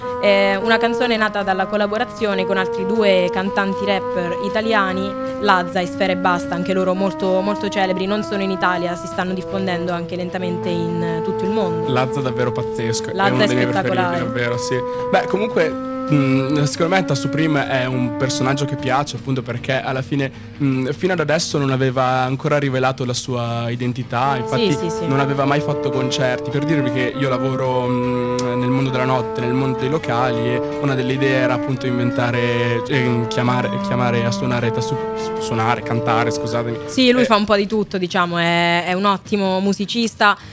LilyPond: \new Staff \with { instrumentName = "bassoon" } { \time 4/4 \tempo 4 = 52 b8 ais8 gis4 ais4 b4 | c'4 cis'4 dis'4 e'4 | e4 a2~ a8 d'8 | c'8 b4 c'4 cis'4 d'8~ |
d'8 ais2.~ ais8~ | ais4 a4 d4 d'8 c'8 | b4 a4 d4 d'8 cis'8 | b8 a8 g4 a4 d4 | }